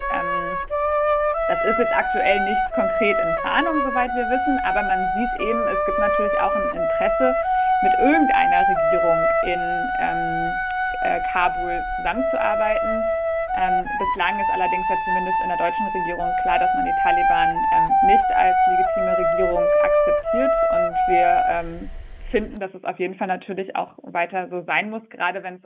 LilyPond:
\new Staff \with { instrumentName = "flute" } { \time 4/4 \tempo 4 = 89 cis''4 d''4 e''4 fis''4 | e''4 cis''4 fis''2 | d''2 e''4 fis''4 | g''4 e''4 fis''2~ |
fis''2 e''2 | fis''8 gis''16 b''16 a''2. | fis''4 g''4 a''8 g''8 fis''4 | e''4 d''4 e''4 fis''4 | }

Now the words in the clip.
Ähm, das ist jetzt aktuell nicht konkret in Planung, soweit wir wissen, aber man sieht eben, es gibt natürlich auch ein Interesse, mit irgendeiner Regierung in ähm, äh, Kabul zusammenzuarbeiten. Ähm, bislang ist allerdings ja zumindest in der deutschen Regierung klar, dass man die Taliban ähm, nicht als legitime Regierung akzeptiert. Und wir ähm, finden, dass es auf jeden Fall natürlich auch weiter so sein muss, gerade wenn es